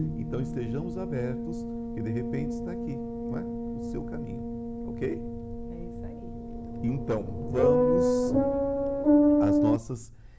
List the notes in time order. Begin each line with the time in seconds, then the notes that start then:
0.00 A#3
7.59 B3
8.33 C#4
9.04 D4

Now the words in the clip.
Então estejamos abertos, porque de repente está aqui, não é? O seu caminho, ok? É isso aí. Então, vamos às nossas